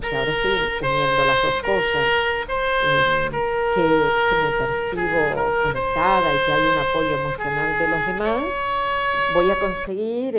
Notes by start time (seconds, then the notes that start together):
0.02 A#4
0.82 C5
1.63 A#4
2.48 C5
3.32 A#4
4.95 G#4
5.35 A#4
5.74 C5
7.38 G#4
8.24 C#5